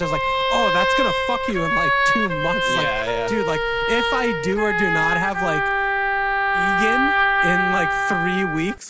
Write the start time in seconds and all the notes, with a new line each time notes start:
0.00 C5
1.54 C#5
2.29 C5
3.05 A#4
4.56 G#4
5.33 G4